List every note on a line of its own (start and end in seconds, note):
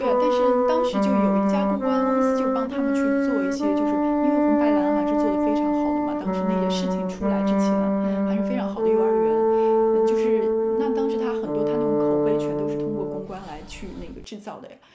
0.00 0.90 B3
0.92 1.78 G3
1.78 2.68 C4
2.70 3.58 C#4
3.58 6.24 D4
6.24 7.14 F#3
7.20 8.75 G3
8.75 11.43 A3
11.43 13.22 D3